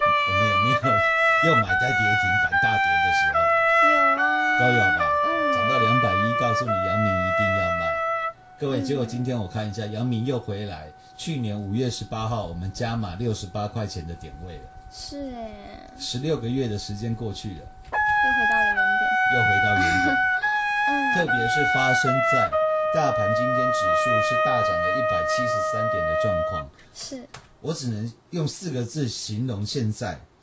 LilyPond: \new Staff \with { instrumentName = "trumpet" } { \time 4/4 \tempo 4 = 72 d''4 e''4 fis''4 g''4 | e''4 fis''4 d''2 | e''2 fis''2~ | fis''1~ |
fis''1~ | fis''4. gis''4 fis''4.~ | fis''8 gis''4 fis''4 e''8 dis''4~ | dis''1 | }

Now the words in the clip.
我们有没有要买在跌停板大跌的时候。有啊，都有吧？嗯，涨到两百一，告诉你阳明一定要卖。各位，嗯结果今天我看一下，阳明又回来。去年五月十八号，我们加码六十八块钱的点位了，是哎，十六个月的时间过去了，又回到了原点，又回到原点。嗯，特别是发生在大盘今天指数是大涨了一百七十三点的状况，是。我只能用四个字形容现在